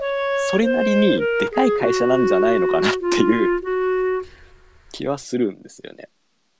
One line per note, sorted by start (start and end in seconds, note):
0.00 0.60 C#5
0.62 1.18 C5
1.18 1.48 A#4
1.51 1.80 G#4
1.80 2.99 F#4
2.99 3.59 F4
3.62 4.22 F#4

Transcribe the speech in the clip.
それなりにでかい会社なんじゃないのかなっていう気はするんですよね。